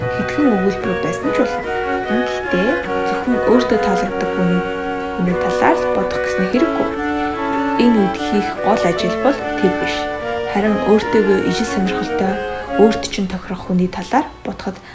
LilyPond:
<<
  \new Staff \with { instrumentName = "flute" } { \time 4/4 \tempo 4 = 147 dis''2 cis''4 dis''8 f''8 | fis''4 gis''2 fis''4 | dis''4 f''4 fis''2~ | fis''4 d''2. |
e''4 fis''4 a''4. g''8 | fis''4 d''4 e''4 fis''4~ | fis''4 f''8 fis''8 gis''4 ais''8 gis''8 | fis''2. f''4 | }
  \new Staff \with { instrumentName = "clarinet" } { \time 4/4 b'2 cis''4 b'4 | ais'4 dis''4 cis''8 b'8 ais'4 | fis'4 gis'4 ais'2~ | ais'4 fis'2 b'4 |
a'1~ | a'4 b'8 d''4 cis''8 d''4~ | d''2 dis''4 ais'4~ | ais'4 gis'8 ais'8 c''4 cis''4 | }
  \new Staff \with { instrumentName = "cello" } { \time 4/4 fis'2. b4 | fis'2 f'4 cis'4 | b2 cis'2~ | cis'4 b2 fis'4 |
e'4 d'4 e'8 d'8 e'4 | d'8 e'8 fis'4 a'2~ | a'4 ais'4 gis'4 f'4 | fis'8 f'8 dis'4 gis'2 | }
  \new Staff \with { instrumentName = "double bass" } { \time 4/4 b,4 b4 ais4 gis4 | dis'8 cis'8 b4 cis'4 fis4 | b8 ais8 gis4 fis2~ | fis4 b2. |
cis'4 d'4 cis'2 | d'4 b4 a4 d'4~ | d'4 ais4 c'4 d'4 | dis'8 cis'8 c'8 ais8 gis4 cis'4 | }
>>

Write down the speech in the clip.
хитгэн өгүүлбэр байсан ч болно. Ингэхдээ зөвхөн өөртөө таалагддаг хүний хүний талаар л бодох гэсэн хэрэггүй. Энэ үед хийх гол ажил бол тэр биш. Харин өөртөөгөө ижил сонирхолтой өөрт чинь тохирох хүний талаар бодоход